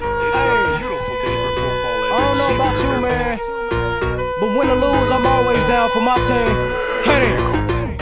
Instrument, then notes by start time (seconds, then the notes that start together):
oboe
0.00 A#4
0.81 B4
3.37 A#4
4.17 B4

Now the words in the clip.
It's hey. a beautiful day for football. As I don't know about you, man, but win or lose, I'm always down for my team. Kenny.